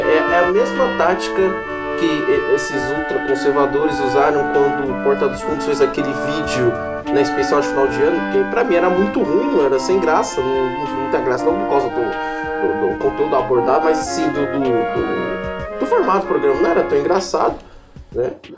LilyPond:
<<
  \new Staff \with { instrumentName = "flute" } { \time 4/4 \tempo 4 = 111 d''2 cis''4 d''4~ | d''4 fis''2 g''4 | fis''4 e''2 d''4~ | d''4 fis''4 g''2~ |
g''4 ais''2 a''4~ | a''4 f''4 g''2 | gis''4 g''4 f''8 dis''8 f''8. fis''16 | dis''2 cis''2 | }
  \new Staff \with { instrumentName = "oboe" } { \time 4/4 a'4 ais'4 a'2~ | a'2. b'4 | fis'4 b'4 a'8 e'8 fis'4~ | fis'4 a'4 b'2 |
c''4 ais'4 c''2~ | c''4 ais'2. | c''4 ais'4 gis'4 cis''4~ | cis''4 c''4 gis'2 | }
  \new Staff \with { instrumentName = "clarinet" } { \time 4/4 f'4 e'2 fis'4~ | fis'4 d'2.~ | d'2 cis'4 a4~ | a4 d'2. |
dis'4 f'4 c'4 f'4 | dis'4 f'4 dis'2~ | dis'4 cis'8 dis'8 f'4 ais'4~ | ais'4 gis'8 fis'8 f'2 | }
  \new Staff \with { instrumentName = "bassoon" } { \time 4/4 d'4 g4 a4 d4~ | d4 d'4 cis'4 b4 | a4 g4 a4 d4~ | d4 d'8 cis'8 b8 a8 g4 |
c'4 d'4 e'4 f'4 | c'4 d'4 dis'4 dis4 | gis4 ais8 c'8 cis'8 c'8 ais8 gis8 | fis4 gis4 cis2 | }
>>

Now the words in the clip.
É, é a mesma tática que esses ultraconservadores usaram quando o Porta dos Fundos fez aquele vídeo né, especial de final de ano, que para mim era muito ruim, era sem graça, não, não vi muita graça, não por causa do, do, do conteúdo abordado, mas sim do, do, do, do, formato do programa, não era tão engraçado, né?